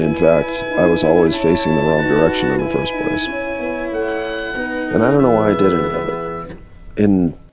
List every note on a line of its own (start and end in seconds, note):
0.00 0.66 E4
0.00 1.97 E4
0.00 1.29 B4
0.00 1.29 G#5
0.68 1.31 D#4
1.29 1.95 C#4
1.29 1.93 C#5
1.29 2.58 A5
1.94 2.61 D#4
1.94 2.60 F#4
1.94 3.23 B4
2.58 4.53 E4
2.58 2.90 E4
2.58 3.87 G#5
2.90 3.22 D#4
3.25 3.58 C#4
3.25 4.54 C#5
3.59 3.91 B3
3.91 4.55 A3
3.91 5.18 F#5
4.55 5.18 B3
4.55 5.20 D#4
4.55 4.87 B4
4.87 5.18 A4
5.18 6.47 E3
5.18 6.49 B3
5.18 6.47 G#4
5.18 6.47 E5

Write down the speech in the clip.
in fact I was always facing the wrong direction in the first place. And I don't know why I did any of it in